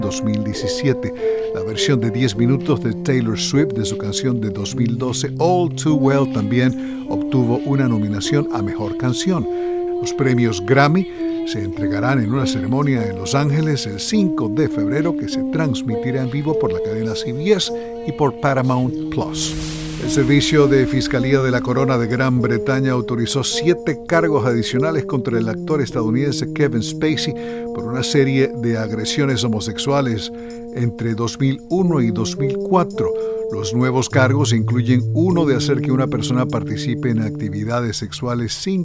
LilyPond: \new Staff \with { instrumentName = "tuba" } { \time 4/4 \tempo 4 = 51 c'8 b8 a8 g8 f4 g4 | c4 c'4 d'4 e'4 | f'4. e'8 d'8 c'8 ais4 | dis'8 d'8 c'8 ais8 a4 ais4 |
dis4 dis'8 d'8 c'8 ais8 gis4 | ais8 gis8 g8 f8 dis4 ais4~ | ais2. f8 g8 | a4 a,4 d2 | }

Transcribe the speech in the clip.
2017. La versión de 10 minutos de Taylor Swift de su canción de 2012, All Too Well, también obtuvo una nominación a Mejor Canción. Los premios Grammy se entregarán en una ceremonia en Los Ángeles el 5 de febrero que se transmitirá en vivo por la cadena CBS y por Paramount Plus. El Servicio de Fiscalía de la Corona de Gran Bretaña autorizó siete cargos adicionales contra el actor estadounidense Kevin Spacey por una serie de agresiones homosexuales entre 2001 y 2004. Los nuevos cargos incluyen uno de hacer que una persona participe en actividades sexuales sin